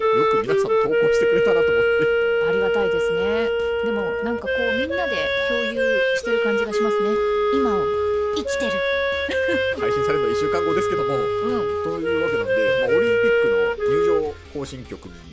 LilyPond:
\new Staff \with { instrumentName = "clarinet" } { \time 4/4 \tempo 4 = 135 a'4 g'8 a'8 ais'2~ | ais'1~ | ais'2 c''4 cis''4~ | cis''4 c''4 ais'4 gis'4~ |
gis'2. cis''4~ | cis''4 c''4 gis'2~ | gis'2. ais'4 | c''4 ais'2 gis'4 | }